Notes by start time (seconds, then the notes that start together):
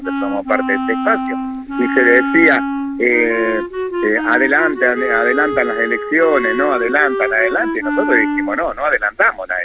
0.00 C#4
0.44 C4
1.65 C#4
3.08 D#4
3.28 F4
3.69 F#4
3.90 F4
4.11 D#4
4.54 F4
4.73 F#4
4.93 G#4
6.17 F#4
6.96 G4
7.35 F#4
7.56 E4
7.78 D4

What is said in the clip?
Que somos parte de este espacio, y se decía, eh, eh, adelantan, adelantan las elecciones, no adelantan, adelante, y nosotros dijimos, no, no adelantamos las